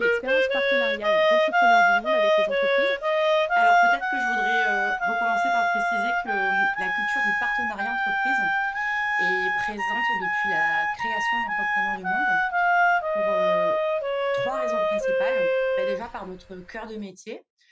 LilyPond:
\new Staff \with { instrumentName = "clarinet" } { \time 4/4 \tempo 4 = 120 ais'8 c''8 cis''4 dis''4 f''4 | dis''4 cis''4 dis''4 f''4 | fis''2 f''2~ | f''8 g''4 gis''2 g''8~ |
g''4. gis''2 ais''8~ | ais''8 gis''4. ais''4 gis''4 | fis''4 f''4 dis''2 | cis''4 dis''4 c''2 | }